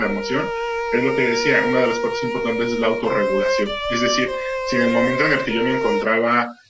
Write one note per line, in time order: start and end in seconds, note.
0.00 3.03 A#4
3.04 3.65 C5
3.66 4.26 D5
4.26 5.47 C5
5.48 6.05 A#4